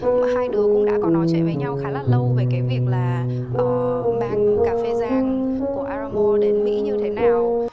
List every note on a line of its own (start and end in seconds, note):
0.02 0.51 B3
0.51 1.03 G#3
1.03 1.52 E3
1.52 2.05 C#3
2.06 3.50 B2
3.54 4.02 B3
4.02 4.28 A#3
4.30 4.56 G#3
4.57 5.08 A#3
5.08 5.59 C4
5.59 6.11 C#4
6.12 7.16 G#3
7.18 7.68 A#3